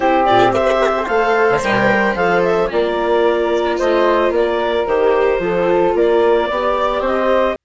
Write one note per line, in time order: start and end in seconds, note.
0.00 1.08 C4
0.00 0.27 E4
0.00 0.53 G4
0.00 0.25 C5
0.25 0.50 F4
0.25 0.52 D5
0.50 1.05 G4
0.50 2.70 C5
0.50 1.06 E5
1.06 1.62 A3
1.06 1.62 A4
1.06 1.60 F5
1.62 2.15 G3
1.62 2.15 A#4
1.62 2.15 G5
2.15 2.69 F3
2.15 2.69 A4
2.15 2.42 F5
2.43 2.70 E5
2.70 3.80 A#3
2.70 4.86 F4
2.70 3.78 A#4
2.70 3.78 D5
3.78 4.30 A3
3.78 4.32 C5
3.78 4.32 D#5
4.30 4.84 A#3
4.30 5.41 A#4
4.30 4.86 D5
4.86 5.38 D#3
4.86 5.39 G4
4.86 5.94 C5
5.38 5.92 F3
5.38 6.47 F4
5.38 5.96 A4
5.94 6.48 A#3
5.94 6.46 A#4
5.94 7.05 D5
6.46 7.01 B3
6.46 7.56 G4
6.46 7.00 D5
7.01 7.55 C4
7.01 7.55 C5
7.01 7.56 D#5